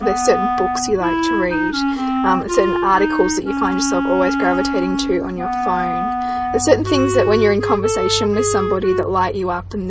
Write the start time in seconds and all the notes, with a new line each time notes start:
0.00 B3
0.99 E4
1.48 D#4
1.72 C#4
1.95 C4
2.46 F4
2.92 D#4
3.42 C#4
5.35 B3
6.82 F#4
7.57 G#4
7.80 A4
8.29 G#4
8.79 F#4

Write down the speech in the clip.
Are there certain books you like to read? Um, certain articles that you find yourself always gravitating to on your phone? There's certain things that when you're in conversation with somebody that light you up and